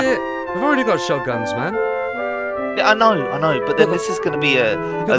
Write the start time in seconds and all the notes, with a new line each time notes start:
0.00 E4 G4 C5 A#5
0.46 F4 A5
1.27 B3 D4 D5 G5
1.68 A3 A4 C5 F5
2.12 B3 G4 D5
2.55 C4 E5
2.77 C5
2.98 G3 B4 D5
3.18 F#4
3.41 G#3 E4 E5
3.61 D5
3.82 A3 C#5
4.03 F#4 A4
4.18 G4
4.24 D3 F#4 B4
4.67 E3 E4 G#4
4.90 D4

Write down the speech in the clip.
we need it? We've already got shotguns, man. Yeah, I know, I know, but then the- this is going to be a, a